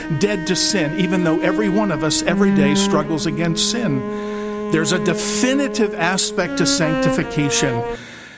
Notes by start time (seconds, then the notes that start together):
0.00 D#4
2.25 G3
3.03 G#3
6.45 C#4
6.80 C4
7.22 A#3